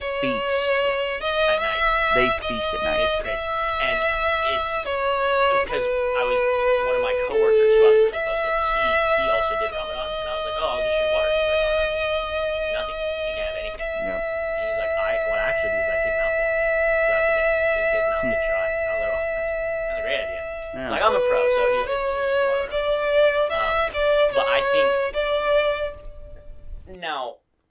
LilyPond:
\new Staff \with { instrumentName = "violin" } { \time 4/4 \tempo 4 = 74 cis''4. dis''8 e''4 dis''4 | e''2 cis''4 b'4~ | b'4 a'4 e''2 | dis''1~ |
dis''4 e''2.~ | e''1~ | e''2 b'4 cis''4 | d''4 e''8 d''8 cis''4 d''4 | }